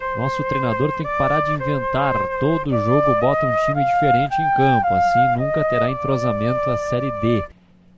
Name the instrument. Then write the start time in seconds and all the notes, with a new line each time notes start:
flute
0.00 C5
1.03 D5
1.59 C5
2.70 D5
3.20 D#5
3.74 F5
4.30 G5
4.83 F5
5.37 D#5
5.87 D5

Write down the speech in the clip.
Nosso treinador tem que parar de inventar. Todo jogo bota um time diferente em campo. Assim nunca terá entrosamento a Série D.